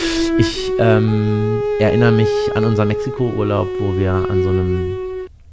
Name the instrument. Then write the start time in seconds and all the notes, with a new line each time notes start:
viola
0.00 E4
0.55 F#4
1.06 G#4
3.16 F#4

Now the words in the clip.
Ich ähm, erinnere mich an unseren Mexiko-Urlaub, wo wir an so einem,